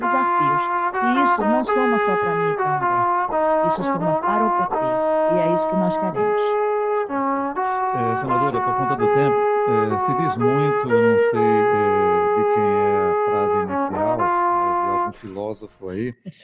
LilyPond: \new Staff \with { instrumentName = "trombone" } { \time 4/4 \tempo 4 = 127 f'2 fis'8 f'8 dis'8 gis'8~ | gis'4. fis'8 f'4 dis'4 | cis'8 dis'8 f'4 dis'2~ | dis'4 gis'2 cis'4 |
fis'4. f'8 fis'4 gis'4~ | gis'4 fis'4 gis'4 ais'4 | gis'1~ | gis'4 cis'8 dis'8 f'2 | }